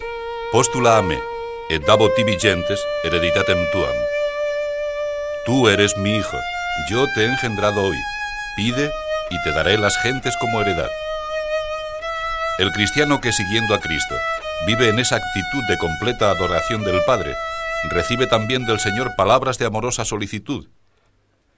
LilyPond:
\new Staff \with { instrumentName = "violin" } { \time 4/4 \tempo 4 = 100 ais'2. c''4 | d''1~ | d''4. dis''4 f''4 g''8~ | g''8 gis''2 dis''4 f''8 |
fis''4 f''4 dis''2 | e''4 fis''4 gis''4 fis''8 e''8 | dis''8 e''8 fis''2 e''4 | d''8 e''2~ e''8 fis''4 | }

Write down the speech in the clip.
Postula ame, et dabo tibi gentes hereditatem tuam. Tú eres mi hijo, yo te he engendrado hoy. Pide y te daré las gentes como heredad. El cristiano que siguiendo a Cristo vive en esa actitud de completa adoración del Padre, recibe también del Señor palabras de amorosa solicitud.